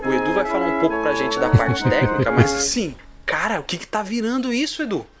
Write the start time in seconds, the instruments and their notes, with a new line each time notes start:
0.00 bassoon C4, saxophone D#4, flute G#4, trumpet G#5
0.44 bassoon C#4, saxophone E4, trumpet E5
0.87 bassoon A3, flute C#5, trumpet G#5
1.35 saxophone D#4, trumpet F#5
1.57 saxophone C#4
1.78 bassoon G#3, saxophone D#4, flute C5
2.24 bassoon C#3, saxophone C#4, flute G#4, trumpet F5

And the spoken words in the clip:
O Edu vai falar um pouco pra gente da parte técnica, mas assim, cara, o que que tá virando isso, Edu?